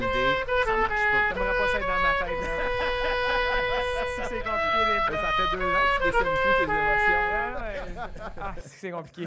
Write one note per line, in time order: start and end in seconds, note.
0.00 0.44 C5
0.47 0.65 B4
0.65 0.88 A4
0.89 1.34 G#4
1.35 1.80 B4
1.80 2.24 C#5
2.26 4.44 B4
4.44 5.11 E5
5.12 5.56 D#5
5.59 6.00 C#5
6.00 6.11 C5
6.13 6.23 A#4
6.23 6.67 C5
6.67 7.56 G#4